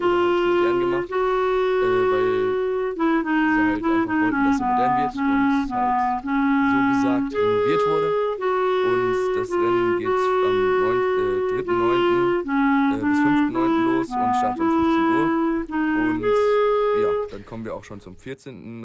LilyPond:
\new Staff \with { instrumentName = "clarinet" } { \time 4/4 \tempo 4 = 111 f'2 fis'2~ | fis'4. e'8 dis'4 e'8 dis'8 | cis'8 b4 cis'4 b4 cis'8~ | cis'4. gis'2 fis'8~ |
fis'4. f'4 fis'4.~ | fis'4. f'4. cis'4 | d'4 e'4 b4 e'4~ | e'4 dis'4 gis'2 | }